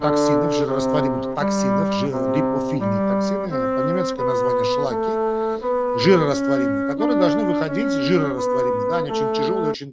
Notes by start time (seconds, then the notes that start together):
0.00 D3
0.66 C3
1.40 G3
2.10 C3
2.79 G3
3.49 C4
4.17 B3
4.89 A3
5.60 B3
6.27 C#4
6.97 D4
7.66 C#4
8.36 B3
9.08 A3